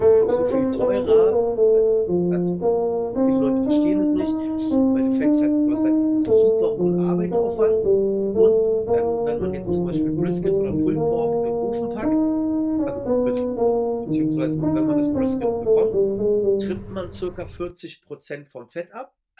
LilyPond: \new Staff \with { instrumentName = "tuba" } { \time 4/4 \tempo 4 = 115 a8 b8 c'8 b8 a8 ais8 a4 | f4 ais4 c'4 d'4 | dis'4 c'4 d'4 dis'4 | a4 f4 ais8 a8 g4 |
a4 ais4 fis8 f8 dis8 f8 | g8 dis8 ais2 dis'4~ | dis'8 cis'8 b4 ais4 dis4 | dis'8 d'8 c'8 ais8 a8 g8 gis8 g8 | }